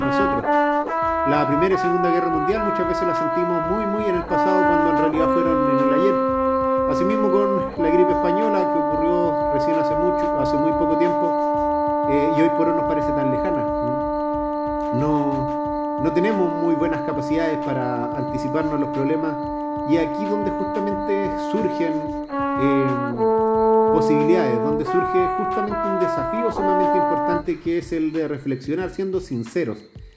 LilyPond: \new Staff \with { instrumentName = "trombone" } { \time 4/4 \tempo 4 = 70 cis'8 d'8 e'4 fis'4 e'4~ | e'4 d'4 c'2~ | c'4 d'2.~ | d'1~ |
d'1~ | d'1~ | d'2 cis'4 a4~ | a4 fis'4 e'4 d'4 | }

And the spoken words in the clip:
nosotros. La Primera y Segunda Guerra Mundial muchas veces la sentimos muy, muy en el pasado cuando en realidad fueron en el ayer. Asimismo con la gripe española que ocurrió recién hace, mucho, hace muy poco tiempo eh, y hoy por hoy nos parece tan lejana. No, no tenemos muy buenas capacidades para anticiparnos los problemas y aquí donde justamente surgen em, posibilidades, donde surge justamente un desafío sumamente importante que es el de reflexionar siendo sinceros,